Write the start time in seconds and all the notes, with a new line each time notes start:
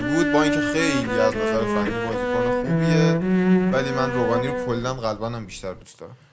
0.00 D4
0.77 C#4
1.06 B3
1.33 A3
1.59 G#3
1.88 A#3
2.12 B3
2.67 E3
3.20 F#3
3.72 B3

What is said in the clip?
بود با اینکه خیلی از نظر فنی بازیکن خوبیه ولی من روگانی رو کلا قلبا هم بیشتر دوست دارم.